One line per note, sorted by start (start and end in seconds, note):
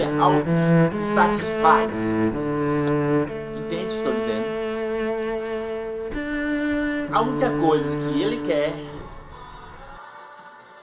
0.00 0.45 D3
0.45 0.91 E3
0.91 1.38 G#3
1.41 1.88 A3
1.91 2.33 A2
2.33 3.27 D3
3.28 6.11 A3
6.13 7.08 D4
7.08 8.97 D3